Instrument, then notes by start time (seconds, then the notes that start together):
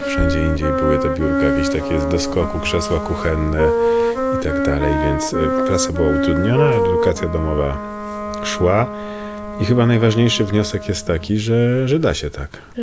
bassoon
0.00 C#4
0.61 C4
1.17 C#4
1.76 C#3
2.38 G#3
3.56 A#3
4.13 C4
4.46 C#4
4.78 D#4
5.32 C4
5.92 C#4
6.54 A#3
7.14 G#3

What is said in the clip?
Wszędzie indziej były te biurka jakieś takie z doskoku, krzesła kuchenne i tak dalej, więc y, praca była utrudniona, edukacja domowa szła i chyba najważniejszy wniosek jest taki, że, że da się tak.